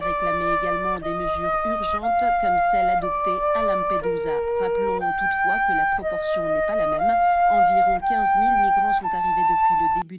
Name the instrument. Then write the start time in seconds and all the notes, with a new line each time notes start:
flute
0.00 D5
1.00 D#5
2.01 F5
3.01 D5
4.01 A#4
5.00 G5
6.00 D#5
6.98 F5
8.00 G5
9.02 A5